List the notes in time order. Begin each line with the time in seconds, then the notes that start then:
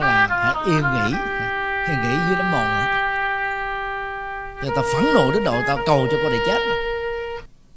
0.00 G4
0.29 F4
0.53 D#4
0.81 F4
1.11 G4
4.67 A#4
5.50 G#4
5.75 A#4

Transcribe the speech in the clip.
là hãy yên nghỉ yên nghỉ dưới đám mồ thì ta phẫn nộ đến độ ta cầu cho cô này chết mà